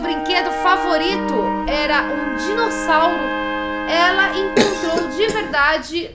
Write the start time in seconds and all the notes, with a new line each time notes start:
0.00 D#4 A#4 G5
1.09 G3 A#5
1.66 G#3 C5 G#5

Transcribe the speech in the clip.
brinquedo favorito era um dinossauro, ela encontrou de verdade